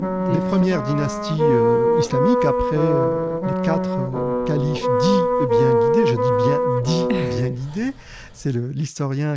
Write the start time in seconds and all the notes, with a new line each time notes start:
0.00 F#3
0.69 G#3
1.37 A#3
2.10 B3
2.74 E3
3.40 F#3
4.11 B2
4.80 B3
5.47 A#3
6.14 B3
6.83 B2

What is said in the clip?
des des, premières dynasties euh, islamiques, après euh, les quatre euh, califes dits bien guidés, je dis bien dits bien guidés, c'est l'historien